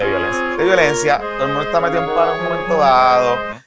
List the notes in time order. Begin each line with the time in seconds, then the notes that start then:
0.00 C#4 F4 G#4 C#5
0.30 C4
0.57 A#3 A#4
1.17 G#3 G#4 C5 D#5
1.76 C#3 C#5 F5
2.05 D#3 F#5
2.35 F3 G#5
2.65 F#3
2.95 G#3 C5 D#5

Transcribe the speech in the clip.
de violencia. de violencia, todo el mundo está metido en palo en un momento dado. Ujú.